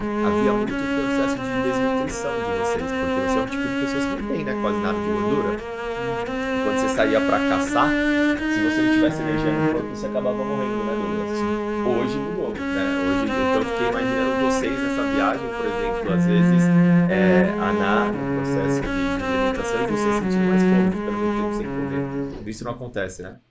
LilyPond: \new Staff \with { instrumentName = "cello" } { \time 4/4 \tempo 4 = 86 gis4 cis'4 c'4 ais4 | c'4 cis'4 gis2 | ais4 c'4 cis'4 d'4 | dis'4 dis4 gis2~ |
gis2 cis'4 c'8 ais8 | c'4 cis'4 ais4 f4~ | f8 fis8 gis4 cis4 cis'8 c'8 | ais8 gis8 fis4 gis4 cis4 | }